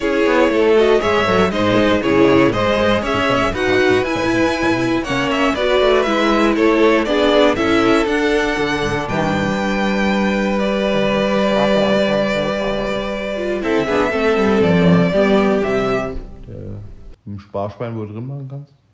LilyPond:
<<
  \new Staff \with { instrumentName = "violin" } { \time 4/4 \tempo 4 = 119 cis''4. dis''8 e''4 dis''4 | cis''4 dis''4 e''4 fis''4 | gis''2 fis''8 e''8 d''4 | e''4 cis''4 d''4 e''4 |
fis''2 g''2~ | g''4 d''2.~ | d''2. e''4~ | e''4 d''2 e''4 | }
  \new Staff \with { instrumentName = "violin" } { \time 4/4 gis'4 a'4 cis''4 c''4 | gis'4 c''4 cis''4 b'4~ | b'2 cis''4 b'4~ | b'4 a'4 gis'4 a'4~ |
a'2 b'2~ | b'1~ | b'2. a'8 gis'8 | a'2 g'2 | }
  \new Staff \with { instrumentName = "viola" } { \time 4/4 e'4. fis'8 gis'8 a'8 dis'4 | e'4 gis'2 fis'4 | e'2 cis'4 fis'4 | e'2 d'4 e'4 |
d'1~ | d'4 g'2.~ | g'2~ g'8 f'8 e'8 d'8 | c'2 b4 g4 | }
  \new Staff \with { instrumentName = "cello" } { \time 4/4 cis'8 b8 a4 gis8 fis8 gis4 | cis4 gis4 cis'4 dis'4 | e'2 ais4 b8 a8 | gis4 a4 b4 cis'4 |
d'4 d4 g2~ | g1~ | g2. c'8 b8 | a8 g8 f4 g4 c4 | }
>>